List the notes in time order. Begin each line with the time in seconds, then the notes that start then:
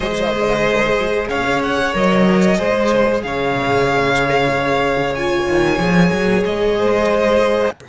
0.00 G#3 G#4 C5 D#5
1.28 C#4 C#5 F5
1.62 F#5
1.92 F#3 A#4 D#5
2.57 G#3 G#4 C5
3.22 C#3 C#5 F5
5.14 F4 G#5
5.48 D#3
5.78 F3 G#4
6.11 F#3
6.44 G#3 D#5
6.78 C5